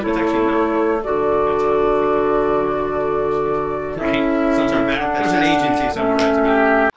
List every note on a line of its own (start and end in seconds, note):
0.00 1.03 A3
0.00 0.98 E4
0.00 6.43 A4
0.00 1.02 C#5
1.03 3.99 D3
1.03 3.99 F#4
1.03 3.98 D5
3.98 4.97 C#4
3.98 4.97 E4
3.98 4.95 E5
4.95 5.94 D4
4.95 5.93 F#5
5.94 6.90 A3
5.94 6.90 C#4
5.94 6.90 E5
6.44 6.90 G4